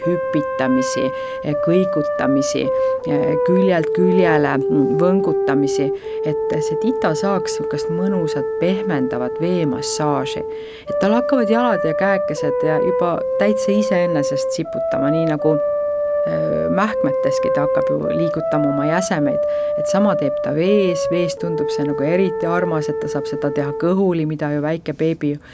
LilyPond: \new Staff \with { instrumentName = "horn" } { \time 4/4 \tempo 4 = 80 c''2 d''4. c''8 | b'4 a'4 g'2 | a'1~ | a'2~ a'8 d''4.~ |
d''8 b'4 c''2 e''8~ | e''8 d''2 c''4. | d''8 e''4 d''2 cis''8~ | cis''8 a'2.~ a'8 | }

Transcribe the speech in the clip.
hüpitamisi, kõigutamisi, küljelt küljele võngutamisi, et see tita saaks niisugust mõnusat pehmendavat veemassaaži. et tal hakkavad jalad ja käekesed ja juba täitsa iseenesest siputama, nii nagu mähkmeteski ta hakkab ju liigutama oma jäsemeid, et sama teeb ta vees, vees tundub see nagu eriti armas, et ta saab seda teha kõhuli, mida ju väike beebi